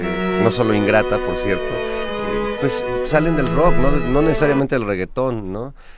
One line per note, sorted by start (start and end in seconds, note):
0.00 0.51 F#3
0.00 2.03 F#4
0.00 0.53 A#4
0.00 0.52 E5
0.51 1.53 B3
0.51 4.12 B4
0.51 3.08 D#5
1.56 2.08 A3
2.03 2.56 G#3
2.03 2.54 G#4
2.56 3.07 B3
2.56 2.82 A4
2.82 3.08 F#4
3.09 4.12 E3
3.09 4.12 G#4
3.09 4.60 E5
4.12 4.60 A3
4.12 4.37 A4
4.12 4.37 C#5
4.37 4.60 G4
4.37 4.60 B4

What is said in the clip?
no solo ingrata, por cierto, pues salen del rock, no, no necesariamente del reggaetón, ¿no?